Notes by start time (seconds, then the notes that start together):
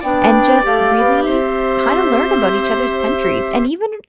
0.00 B3 D4 D5 G5
0.62 A3 G4 F5
0.97 B3
1.22 C4 C5 E5